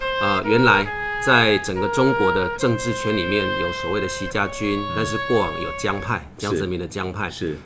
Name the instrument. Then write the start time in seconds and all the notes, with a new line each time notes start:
oboe
0.00 C5
0.43 A#4
0.84 G#4
1.75 A#4
2.59 C5
4.33 C#5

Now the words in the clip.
呃，原来在整个中国的政治圈里面有所谓的习家军，但是过往有江派，江泽民的江派，是。